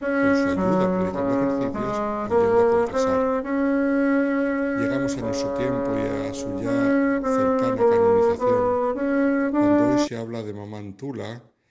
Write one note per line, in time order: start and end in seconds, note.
0.01 0.56 C#4
0.56 1.12 F#3
1.12 1.70 C#3
1.73 2.29 G#3
2.29 2.87 A#3
2.92 3.43 C4
3.43 5.16 C#4
5.20 6.63 C#3
6.63 7.21 C#4
7.21 7.77 C4
7.77 8.35 A#3
8.39 8.94 B3
8.94 9.52 C#4
9.52 10.08 D4